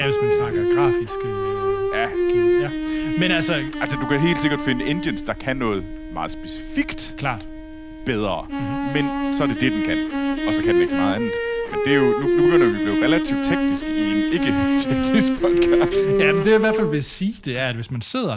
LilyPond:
\new Staff \with { instrumentName = "viola" } { \time 4/4 \tempo 4 = 113 gis'4 f'4 g'2 | f'4 dis'2 d'4~ | d'2 dis'2~ | dis'1 |
cis'2 dis'4 cis'8 dis'8 | f'8 cis'8 ais'4 gis'4 f'4 | dis'4 cis'4 dis'4 cis'4 | c'4 f4 g4 a4 | }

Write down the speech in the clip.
Ja, hvis man snakker grafisk. Øh, Ja, ja. Men altså, altså du kan helt sikkert finde engines, der kan noget meget specifikt klart. bedre. Mhm. Mm-hmm. Men så er det det, den kan. Og så kan den ikke så meget andet. Men det er jo, nu, nu begynder vi at blive relativt teknisk i en ikke-teknisk podcast. Ja, men det jeg i hvert fald vil sige, det er, at hvis man sidder